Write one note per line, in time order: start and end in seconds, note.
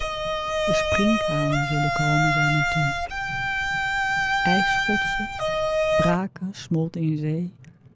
0.00 1.52 D#5
1.52 3.06 F5
3.10 5.38 G5
5.38 6.15 D#5